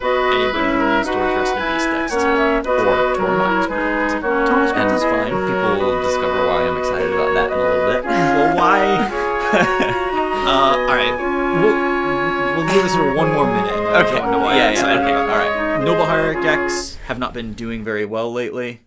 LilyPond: <<
  \new Staff \with { instrumentName = "flute" } { \time 4/4 \tempo 4 = 114 dis''4 e''4 fis''4 gis''4 | fis''8 e''8 dis''4 cis''4 b'4 | cis''4 dis''4 cis''4 dis''4~ | dis''4~ dis''16 cis''4 dis''4 f''8.~ |
f''16 fis''4 gis''4 ais''4.~ ais''16~ | ais''16 gis''2.~ gis''8. | ais''4 gis''4 dis''4 fis''4 | f''4 dis''2 cis''4 | }
  \new Staff \with { instrumentName = "oboe" } { \time 4/4 b'4. ais'8 b'2 | cis''4 b'4 ais'4 gis'4 | fis'4. gis'8 ais'4 b'4~ | b'4~ b'16 cis''4 b'4 gis'8.~ |
gis'16 dis''4 cis''2 dis''8.~ | dis''4~ dis''16 cis''2~ cis''8.~ | cis''2 c''4 ais'4 | gis'8 cis''4. c''4 gis'4 | }
  \new Staff \with { instrumentName = "clarinet" } { \time 4/4 fis'4 e'4 fis'4 e'4 | cis'4 fis'4. e'8 dis'4 | cis'4 dis'8 e'8 fis'2~ | fis'2.~ fis'16 f'8.~ |
f'16 ais'4 gis'4 fis'4.~ fis'16~ | fis'4~ fis'16 f'2~ f'8. | fis'4 gis'2 cis'8 dis'8 | f'16 fis'16 gis'4 dis'8 gis'8 fis'8 f'4 | }
  \new Staff \with { instrumentName = "bassoon" } { \time 4/4 b4 cis'4 dis'4 e'4 | ais4 b4 fis4 gis4 | ais4 b4 fis4 b4~ | b4~ b16 ais4 b4 cis'8.~ |
cis'16 dis'4 f'4 fis'8 f'8 dis'8 cis'16~ | cis'16 b4 cis'2~ cis'8. | fis4 f8 fis8 gis4 ais8 c'8 | cis'4 gis2 cis4 | }
>>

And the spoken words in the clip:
anybody who leans towards Rest in Peace decks to. Or Tormod's Crypt. Tormod's Crypt And- is fine. People discover why I'm excited about that in a little bit. Well, why? uh, all right. We'll, we'll do this for one more minute and then we'll go into why yeah, I'm yeah, excited okay, about all that. right. Noble Hierarch decks have not been doing very well lately.